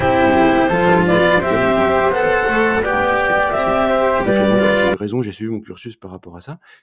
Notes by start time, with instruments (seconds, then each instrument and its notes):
0.00 double bass C4, cello E4, flute G4, clarinet C5
0.68 double bass F3, cello F4, flute A4
1.06 flute B4, clarinet D5
1.39 double bass C4, cello G4, flute C5, clarinet E5
2.08 double bass B3, cello A4, clarinet F#5
2.47 double bass A3
2.80 double bass B3, cello G4, flute D5, clarinet G5
3.51 double bass C4, clarinet E5
3.88 flute C5
4.22 double bass G3, flute B4, clarinet D5
4.58 cello F4